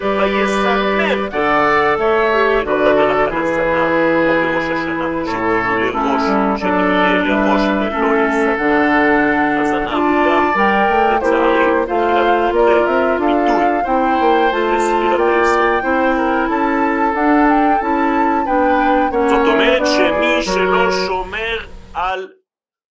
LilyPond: <<
  \new Staff \with { instrumentName = "flute" } { \time 4/4 \tempo 4 = 91 d''2 fis''4 e''4 | d''4 b'2. | cis''4 a'4 d''4 e''4~ | e''4 fis''2 a''4 |
g''4 c''4 f''4 d''8 e''8 | f''4 g''4 a''4 g''4~ | g''4 a''4 fis''8 g''8 a''4 | g''4 fis''8 e''8 d''4 cis''4 | }
  \new Staff \with { instrumentName = "oboe" } { \time 4/4 b'2 d''4 cis''4 | b'8 a'8 gis'2. | a'4 e'4 a'4 b'4 | a'2. d''4~ |
d''4 g'4 c''4 ais'4 | a'4 c''2 d''4 | c''8 ais'8 a'2. | b'4 cis''4 fis'8 gis'8 ais'4 | }
  \new Staff \with { instrumentName = "clarinet" } { \time 4/4 g'2 a'4. g'8 | fis'4 e'2.~ | e'4 cis'4 d'2 | cis'4 d'2 f'4 |
ais'4 e'4 f'2~ | f'4 e'4 f'2 | e'2 d'4 e'4 | d'4 cis'4 d'8 e'8 fis'4 | }
  \new Staff \with { instrumentName = "bassoon" } { \time 4/4 g2 d4 a4 | d4 e2. | a,4 a8 g8 fis4 g4 | a4 d2 d'4 |
g8 a8 ais4 a4 ais8 c'8 | d'4 c'8 ais8 a4 ais4 | c'4 cis'4 d'4 cis'4 | b4 ais4 b4 fis4 | }
>>